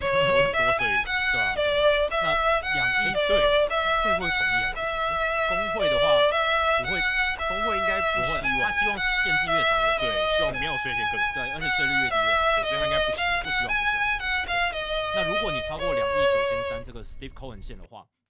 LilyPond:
\new Staff \with { instrumentName = "violin" } { \time 4/4 \tempo 4 = 114 cis''4 e''8 gis''8 fis''4 d''4 | e''4 fis''4 d''4 e''4 | fis''4 e''2 d''4 | e''4 fis''4 e''2 |
gis''4 fis''4 e''4 dis''4 | gis''2 fis''4 e''4 | dis''4 f''8 fis''8 gis''4 fis''8 f''8 | dis''2 cis''2 | }